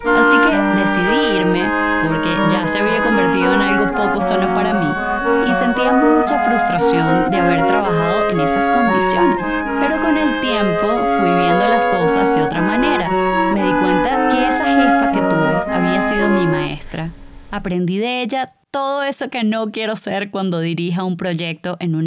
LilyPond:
<<
  \new Staff \with { instrumentName = "flute" } { \time 4/4 \tempo 4 = 115 ais'2. c''4 | cis''4 b'4 ais'4 gis'4 | fis'4 cis''2 dis''4 | f''4 fis''4 f''4 dis''4 |
f''4 ais''4 gis''2 | dis''4 f''2 fis''4 | gis''4 ais''4 gis''4 fis''4 | f''4 dis''2 cis''4 | }
  \new Staff \with { instrumentName = "oboe" } { \time 4/4 f'4 g'2 gis'4 | ais'4 gis'4. fis'4 f'8 | cis'4 fis'2. | gis'4 ais'4 gis'8 ais'8 c''4 |
cis''2 c''8 ais'8 c''4~ | c''4 cis''2. | b'4 cis''4 b'4 a'8 gis'8~ | gis'4 ais'4 gis'2 | }
  \new Staff \with { instrumentName = "clarinet" } { \time 4/4 d'2 dis'2~ | dis'4. f16 dis'16 cis'4. b8 | ais4. b8 cis'8 ais8 b4~ | b4 cis'8 dis'8 f'8 fis'8 gis'4~ |
gis'4 fis'8 f'8 dis'8 cis'8 dis'4 | gis'2. cis'4 | dis'8 f'8 fis'8 e'8 d'4 dis'4 | cis'4. c'16 ais16 c'4 f'4 | }
  \new Staff \with { instrumentName = "bassoon" } { \time 4/4 ais4 g4 dis4 gis4~ | gis8 g8 gis4 ais8 b8 cis'8 cis8 | fis4. gis8 ais8 fis8 b8 ais8 | gis4 ais8 c'8 cis'4 gis4 |
cis'4 fis4 gis2~ | gis4 cis'4 b4 ais4 | gis4 fis4 b4 c'4 | cis'4 fis4 gis4 cis4 | }
>>